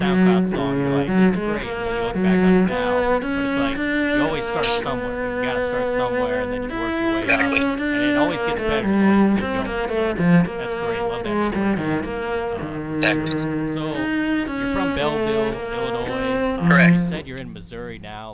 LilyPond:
\new Staff \with { instrumentName = "cello" } { \time 4/4 \tempo 4 = 112 fis4 cis4 fis8 gis8 ais4 | fis4 b4 cis'4 d'4 | ais4 b2.~ | b8 e'4 cis'4 d'4 ais8 |
a8 g4 c'8 ais8 a8 f8 ais8~ | ais4 gis8 g8 dis8 ais4 dis8~ | dis2 dis'4 cis'4 | a4 ais4 c'4 f4 | }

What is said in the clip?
SoundCloud song, you're like, this is great. And then you look back on it now, but it's like you always start somewhere. You got to start somewhere and then you work your way Exactly. up. And it always gets better as long as you keep going. So that's great. Love that story, man, uh, for sure. So you're from Belleville, Illinois. Uh, Correct. You said you're in Missouri now.